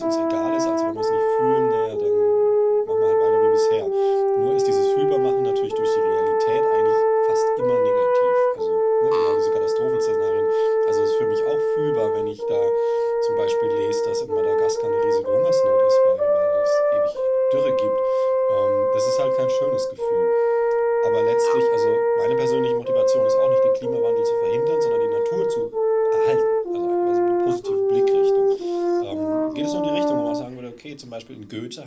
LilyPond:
\new Staff \with { instrumentName = "horn" } { \time 4/4 \tempo 4 = 63 e'4 a'4 gis'4 a'4 | g'2 a'2 | b'4 a'2.~ | a'4 ais'2 a'8 ais'8 |
c''4 d''4 c''2~ | c''4 ais'2. | c''4 ais'2 a'4 | f'4 g'4 f'8 dis'8 d'4 | }